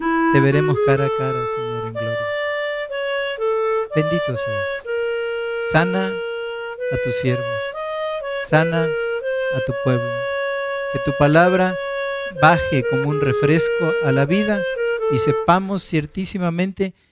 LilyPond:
\new Staff \with { instrumentName = "clarinet" } { \time 4/4 \tempo 4 = 124 e'4 fis'8 gis'8 a'2 | d''2 cis''4 a'4 | d''4 cis''4 ais'2~ | ais'2 b'4 cis''4 |
dis''4 cis''8 b'8 ais'4 c''4 | cis''2.~ cis''8 c''8 | cis''4. c''4 ais'8 gis'4 | ais'4. cis''8 c''8 ais'8 a'4 | }